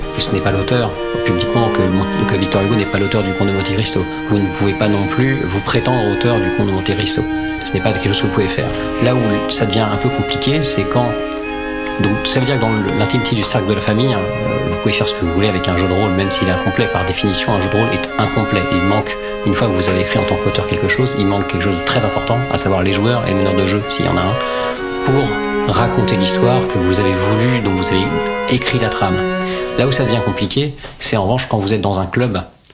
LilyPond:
<<
  \new Staff \with { instrumentName = "violin" } { \time 4/4 \tempo 4 = 63 dis''4 d''4 dis''4 f''4 | g''2 gis''4 g''4~ | g''4 dis''4 f''4 dis''4 | gis''4 fis''8 f''8 dis''2 |
f''4 g''4 gis''4 f''4 | dis''2 f''2 | dis''4 f''8 dis''8 fis''4 cis''4 | dis''4 f''4 fis''4 dis''4 | }
  \new Staff \with { instrumentName = "violin" } { \time 4/4 ais'1~ | ais'1~ | ais'4 gis'2.~ | gis'4 ais'4 c''2 |
cis''2 dis''4 cis''4 | c''2 cis''2 | c''4 cis''4 fis'8 gis'8 ais'4 | b'4 ais'8 b'8 cis''4. b'8 | }
  \new Staff \with { instrumentName = "viola" } { \time 4/4 g'4 f'4 dis'4. d'8 | dis'2 f'4 dis'4 | cis'4 dis'4 cis'4 dis'4~ | dis'4 cis'4 gis'2~ |
gis'4 ais'4 gis'2~ | gis'1~ | gis'2 cis'4 fis'4~ | fis'4 gis'4 fis'2 | }
  \new Staff \with { instrumentName = "cello" } { \time 4/4 dis4 ais8 gis8 g8 dis8 ais4 | dis2 d'4 dis'4 | ais4 c'4 cis'2 | c'4 ais4 gis2 |
cis'4 c'8 ais8 c'4 cis'4 | gis2 cis'2 | gis4 cis'8 b8 ais8 gis8 fis4 | b8 ais8 gis4 ais8 fis8 b4 | }
>>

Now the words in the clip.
ce n'est pas l'auteur, publiquement, que, que Victor Hugo n'est pas l'auteur du comte de Monte Cristo. Vous ne pouvez pas non plus vous prétendre auteur du comte de Monte Cristo. Ce n'est pas quelque chose que vous pouvez faire. Là où ça devient un peu compliqué, c'est quand donc ça veut dire que dans l'intimité du cercle de la famille, hein, euh, vous pouvez faire ce que vous voulez avec un jeu de rôle, même s'il est incomplet. Par définition, un jeu de rôle est incomplet. il manque, une fois que vous avez écrit en tant qu'auteur quelque chose, il manque quelque chose de très important, à savoir les joueurs et le meneur de jeu, s'il y en a un, pour raconter l'histoire que vous avez voulu, dont vous avez écrit la trame. Là où ça devient compliqué, c'est en revanche quand vous êtes dans un club